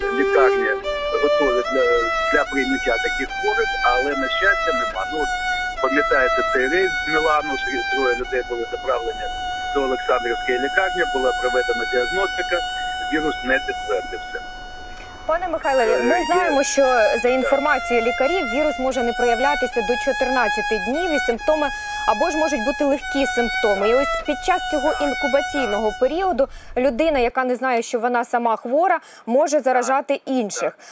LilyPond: \new Staff \with { instrumentName = "violin" } { \time 4/4 \tempo 4 = 73 g'4 d''4 e''4 fis''4 | g''4 e''4 fis''4 e''4 | fis''4 g''4 fis''2~ | fis''1~ |
fis''2. ais''4 | gis''4 f''2 fis''4 | gis''4. fis''8 gis''2 | fis''4 e''8 fis''2~ fis''8 | }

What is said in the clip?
Лікарні готові для для прийняття таких хворих, але на щастя нема. Ну от пам'ятаєте цей рейс з Мілану, троє людей були заправлені до Олександрівської лікарні, була проведена діагностика, вірус не підтвердився. Пане Михайле, Е, ми знаємо, що за інформацією лікарів вірус може не проявлятися до 14 днів, і симптоми або ж можуть бути легкі симптоми. І ось під час цього інкубаційного періоду людина, яка не знає, що вона сама хвора, може заражати інших.